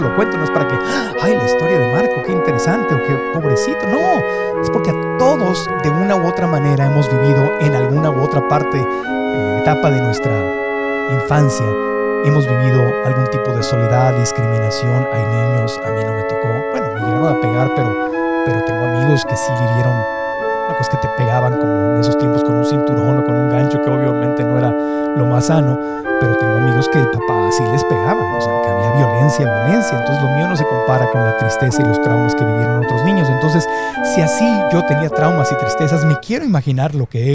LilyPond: <<
  \new Staff \with { instrumentName = "trumpet" } { \time 4/4 \tempo 4 = 53 ais'4 dis''4 cis''4 dis''4 | cis''2 b'4 cis''4 | fis''4 e''4 dis''2 | e''2. fis''4 |
gis''4 a''2 fis''4~ | fis''2. g''4 | a''2 g''4 a''8 g''8 | fis''4 a''4 g''4 fis''4 | }
  \new Staff \with { instrumentName = "horn" } { \time 4/4 fis'2. b'4~ | b'4 ais'4 gis'4 fis'4 | gis'2. c''4 | cis''2. b'4~ |
b'4 cis''2 d''4~ | d''2. c''8 ais'8 | a'4 d''2 cis''4 | a'2 d''4 cis''4 | }
  \new Staff \with { instrumentName = "trombone" } { \time 4/4 cis'4 b4 cis'4 gis'4~ | gis'4 fis'4 dis'4 cis'4 | dis'4 cis'4 c'4 gis'4~ | gis'2 a'4 fis'4 |
e'2 a'2~ | a'2. g'4 | f'2 e'8 d'8 e'4 | d'4 e'4 d'4 fis'4 | }
  \new Staff \with { instrumentName = "tuba" } { \time 4/4 fis4 b4 ais4 gis8 fis8 | e4 fis4 gis4 ais4 | c'4 cis'4 gis2 | cis'2. dis'4 |
e'4 cis'4 a4 d'4~ | d'2. e'4 | f'4 ais2 a4 | d'4 cis'4 b4 a4 | }
>>